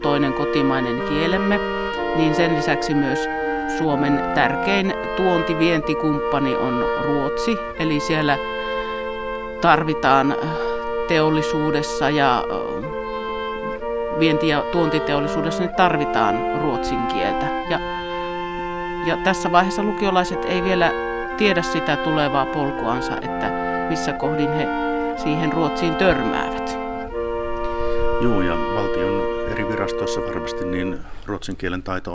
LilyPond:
<<
  \new Staff \with { instrumentName = "flute" } { \time 4/4 \tempo 4 = 62 d''4 dis''4 f''4 g''4 | f''4 dis''4 d''2 | c''2 d''2~ | d''4~ d''16 c''4 d''4 e''8.~ |
e''16 f''4 g''4 a''4.~ a''16~ | a''4 g''2. | f''1 | d''1 | }
  \new Staff \with { instrumentName = "oboe" } { \time 4/4 ais'1 | a'8 ais'8 c''4 ais'2 | c''2 ais'2~ | ais'4~ ais'16 c''4 ais'4.~ ais'16~ |
ais'16 c''2.~ c''8.~ | c''4 cis''4 c''4. ais'8 | a'4 ais'4 c''2 | ais'1 | }
  \new Staff \with { instrumentName = "clarinet" } { \time 4/4 f'4 g'4 f'4 dis'8 d'8 | c'4 f'2.~ | f'1~ | f'2.~ f'16 g'8.~ |
g'16 f'4. e'8 f'4.~ f'16~ | f'2. e'4 | c'4 d'4 c'2 | f'1 | }
  \new Staff \with { instrumentName = "bassoon" } { \time 4/4 ais4 g4 d4 dis4 | f4 a4 ais2 | a2 ais2~ | ais4~ ais16 a4 ais4 a8 g16~ |
g16 a4 c'4 f4.~ f16~ | f4 ais4 c'4 c4 | f4 ais4 a2 | ais1 | }
>>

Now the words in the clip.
toinen kotimainen kielemme, niin sen lisäksi myös Suomen tärkein tuontivientikumppani on Ruotsi, eli siellä tarvitaan teollisuudessa ja vienti- ja tuontiteollisuudessa niin tarvitaan ruotsin kieltä. Ja, ja tässä vaiheessa lukiolaiset ei vielä tiedä sitä tulevaa polkuansa, että missä kohdin he siihen Ruotsiin törmäävät. Joo, ja valtion eri virastoissa varmasti niin ruotsin kielen taito